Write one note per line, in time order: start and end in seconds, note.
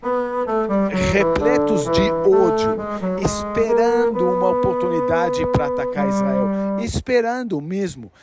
0.02 0.46 B3
0.46 0.68 A3
0.68 0.91 G3
0.92 1.15 F#3
1.17 1.38 E3
1.38 1.83 D3
1.83 2.29 E3
2.30 2.76 A3
2.76 2.99 G#3
3.00 3.20 F#3
3.20 3.66 G#3
3.66 4.12 A#3
4.12 5.95 B3
5.95 6.85 G3